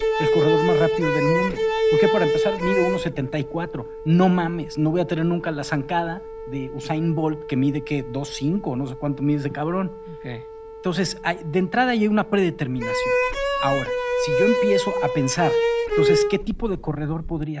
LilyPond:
\new Staff \with { instrumentName = "violin" } { \time 4/4 \tempo 4 = 117 a'2 b'4 a'4~ | a'4 b'4 a'2~ | a'1~ | a'1~ |
a'1~ | a'1~ | a'4 b'4 cis''4 b'4~ | b'2 ais'4 gis'4 | }